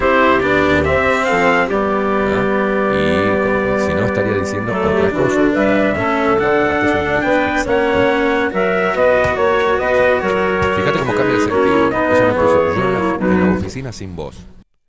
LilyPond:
<<
  \new Staff \with { instrumentName = "trumpet" } { \time 4/4 \tempo 4 = 141 c''4 d''4 e''4 f''4 | d''1~ | d''1~ | d''4 e''2 fis''4~ |
fis''4 g''4 fis''2 | e''4 dis''4 cis''4 dis''4 | cis''2 b'4 cis''4 | dis''4 cis''2 b'4 | }
  \new Staff \with { instrumentName = "clarinet" } { \time 4/4 g'2. a'4 | g'1~ | g'2. a'8 g'8 | fis'4 b'4 a'2~ |
a'4 b'4 cis''2 | ais'4 b'4 cis''4 b'4 | ais'2 gis'4 fis'8 e'8 | dis'4 gis'4 fis'8 e'8 dis'4 | }
  \new Staff \with { instrumentName = "cello" } { \time 4/4 e'4 d'4 c'2 | b1~ | b2. a4 | d'2 cis'4 d'4~ |
d'2 cis'2 | fis'1~ | fis'2 dis'4 cis'4 | b2 ais4 fis4 | }
  \new Staff \with { instrumentName = "bassoon" } { \time 4/4 c'4 b4 c'4 f4 | g1~ | g2. fis4 | e8 d8 g4 a4 d4 |
d'4 b4 ais2 | fis4 b4 ais4 b4 | fis2 gis4 ais4 | b4 e4 fis4 b,4 | }
>>